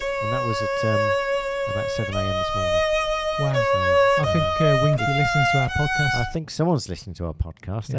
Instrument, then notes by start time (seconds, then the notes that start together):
violin
0.00 C#5
2.11 D#5
3.53 C#5
4.24 D#5
4.98 F5
5.68 F#5